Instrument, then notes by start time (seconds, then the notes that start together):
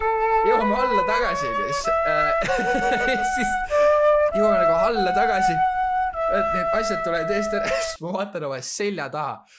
flute
0.00 A4
0.60 B4
1.21 C#5
1.83 E5
2.46 F#5
3.69 D5
4.30 E5
4.92 F#5
6.12 E5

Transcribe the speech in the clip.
jõuame alla tagasi onju, siis äh, siis jõuame nagu alla tagasi. et need asjad tulevad eest ära, siis ma vaatan oma selja taha,